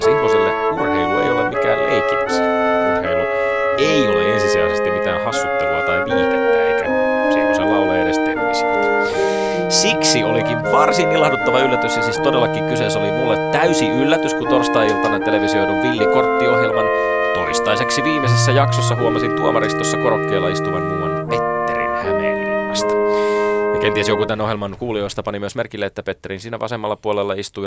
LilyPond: <<
  \new Staff \with { instrumentName = "trumpet" } { \time 4/4 \tempo 4 = 79 cis''4 fis''4 e''4 fis''4 | e''4 dis''2 f''4 | g''4 gis''4 g''4 f''4 | g''2 f''2 |
g''2. gis''4 | g''4 f''4 dis''4 d''4~ | d''8 dis''2.~ dis''8 | d''4 dis''4 c''2 | }
  \new Staff \with { instrumentName = "horn" } { \time 4/4 a'4. b'8 cis''4 dis''4 | cis''4 c''2 cis''4~ | cis''4 c''4 ais'2~ | ais'4. c''16 d''16 c''4 ais'4~ |
ais'1~ | ais'4 c''2 ais'4~ | ais'1~ | ais'2 gis'2 | }
  \new Staff \with { instrumentName = "trombone" } { \time 4/4 e'4 fis'4 gis'4 a'4 | gis'1 | ais'4 dis'2 d'4 | dis'2. d'4 |
dis'2. f'4 | dis'4 c'4 f'2~ | f'4 g'2. | f'4 dis'2. | }
  \new Staff \with { instrumentName = "tuba" } { \time 4/4 a4 d'4 cis'4 c'4 | cis'4 gis2 cis'4 | c'8 ais8 c'8 d'8 dis'4 ais8 gis8 | g8 f8 dis4 gis4 ais4 |
dis2 dis'4 d'4 | dis'4 a2 ais4 | ais,4 dis2. | ais4 g4 gis2 | }
>>